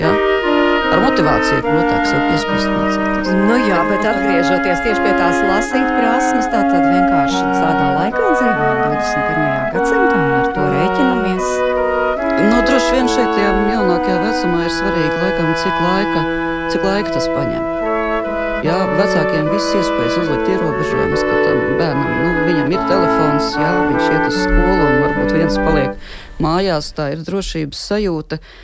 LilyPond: <<
  \new Staff \with { instrumentName = "flute" } { \time 4/4 \tempo 4 = 74 dis''2 f''4 dis''4 | c''4 f''2 fis''4 | f''4 fis''4 dis''4. e''8 | fis''2 dis''4 e''4 |
fis''2 gis''2~ | gis''4 e''2 d''4~ | d''4 cis''4 b'2 | a'2. b'4 | }
  \new Staff \with { instrumentName = "oboe" } { \time 4/4 ais'4. a'8 ais'2 | gis'1~ | gis'4 ais'4 fis'4 gis'4 | fis'4 ais'4 b'8 ais'8 gis'4 |
cis''4 b'2.~ | b'2 cis''8 b'8 a'4 | b'4. a'4. gis'4 | e'4 fis'8 g'8 a'4. g'8 | }
  \new Staff \with { instrumentName = "clarinet" } { \time 4/4 g'8 f'8 dis'4 d'4 dis'4~ | dis'4 cis'4 f'4 dis'4 | cis'2 b2 | cis'4 fis'2 e'4~ |
e'4 dis'4 e'2~ | e'2. fis'4 | e'4. fis'16 g'16 fis'4 e'8 d'8 | cis'4 d'2. | }
  \new Staff \with { instrumentName = "bassoon" } { \time 4/4 dis'8 d'8 c'4 ais8 gis8 g4 | gis4 cis4 cis'4 c'4 | cis'4 fis4 b8 a8 gis4 | ais4 fis4 b4 cis'8 b8 |
a4 b4 e2~ | e2 a8 gis8 fis4 | gis4 a4 d4 e4 | a,4 d8 e8 fis8 d8 g4 | }
>>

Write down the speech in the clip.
Ja? Ar motivāciju ir grūtāk sev piespiest mācīties. Nu jā, bet atgriežoties tieši pie tās lasīt prasmes, tā tad vienkārši tādā laikā dzīvojam 21. gadsimtā un ar to rēķinamies. Nu, droši vien šeit jaunākajā vecumā ir svarīgi, laikam, cik laika, cik laika tas paņem. Jā, vecākiem viss iespējas uzlikt ierobežojumus, ka tam bērnam, nu, viņam ir telefons, jā, viņš iet uz skolu un varbūt viens paliek mājās, tā ir drošības sajūta.